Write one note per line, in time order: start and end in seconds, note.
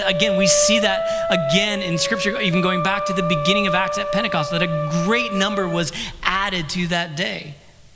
0.00 0.82 D5
0.82 1.66 E5
1.67 2.51 C#5
2.51 5.89 D5